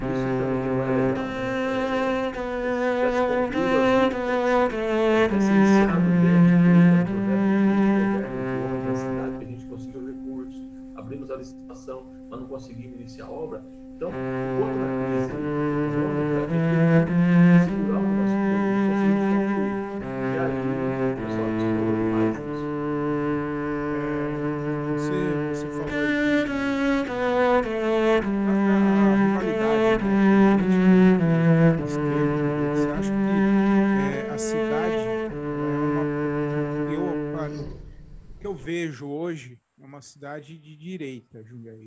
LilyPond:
\new Staff \with { instrumentName = "cello" } { \time 4/4 \tempo 4 = 51 c4 c'4 b4 c'8 b8 | a8 g8 f4 g4 c4 | c'1 | c4 d4 e8 f8 g4~ |
g4 c4 a,4 d4~ | d2 d'8 cis'8 b8 a8 | g4 a8 g8 fis8 e8 d4 | g4 a4 d2 | }